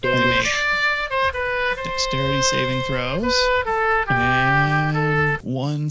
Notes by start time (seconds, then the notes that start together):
0.03 C5
0.43 D5
1.09 C5
1.33 B4
1.76 C5
3.22 B4
3.65 A4
4.06 G4
4.93 A4